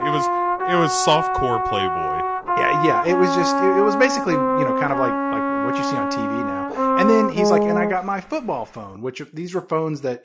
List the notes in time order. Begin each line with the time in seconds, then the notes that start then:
0.00 F4
0.59 F#4
2.47 F4
3.06 C#4
4.27 C4
4.90 C#4
6.75 C4
7.33 G#3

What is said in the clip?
It was, it was softcore Playboy. Yeah, yeah. It was just, it, it, was basically, you know, kind of like, like what you see on TV now. And then he's like, and I got my football phone, which these were phones that,